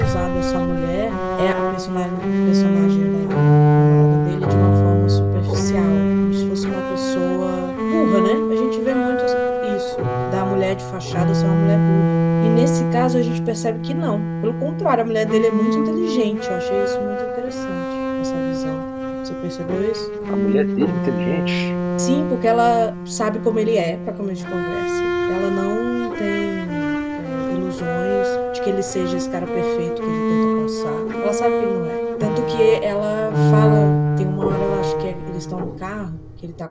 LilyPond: \new Staff \with { instrumentName = "double bass" } { \time 4/4 \tempo 4 = 54 c'4 fis4 g4 d4 | g,4 g4 c'4 a4 | b4 b,4 e2~ | e4.~ e16 a4 b4 c'16~ |
c'4.~ c'16 gis8 g8 f4~ f16~ | f2 f'4. e'8 | d'8 c'8 b4 c'8 ais8 a4 | ais4 dis4 d4 dis4 | }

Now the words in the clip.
usado essa mulher, é a personagem, personagem da namorada dele de uma forma superficial, como se fosse uma pessoa burra, né? A gente vê muito isso, da mulher de fachada ser uma mulher burra. E nesse caso a gente percebe que não. Pelo contrário, a mulher dele é muito inteligente. Eu achei isso muito interessante, essa visão. Você percebeu isso? A mulher dele inteligente? Sim, porque ela sabe como ele é para começo de conversa. Ela não tem é, ilusões de que ele seja esse cara perfeito que ele tenta passar. Ela sabe que ele não é. Tanto que ela fala, tem uma hora eu acho que é, eles estão no carro, que ele tá